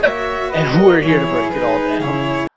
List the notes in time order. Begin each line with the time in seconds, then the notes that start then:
0.00 A#3 F#4 C#5 E5
0.49 B3 B4 D#5
0.76 A#4
1.01 E3 E4 G#4 C#5
1.27 F#3
1.49 G#3 D#4 B4
1.99 C#3 E4 C#5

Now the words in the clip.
and we're here to break it all down.